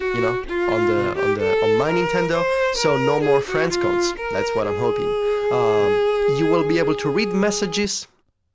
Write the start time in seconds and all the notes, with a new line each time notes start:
0.00 F#4
0.48 F4
1.15 G4
1.38 A4
1.85 A#4
2.32 C5
2.75 A#4
3.21 G#4
3.47 F#4
3.70 F4
4.16 A#4
4.62 G#4